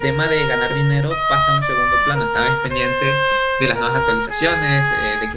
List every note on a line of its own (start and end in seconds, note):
0.00 1.06 A#4
1.10 1.61 D#5
1.61 2.14 D5
2.14 2.68 A#4
2.69 3.75 C5
3.75 4.28 A#4
4.29 5.36 G#4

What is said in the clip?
tema de ganar dinero pasa a un segundo plano. Están pendiente de las nuevas actualizaciones, eh, de qué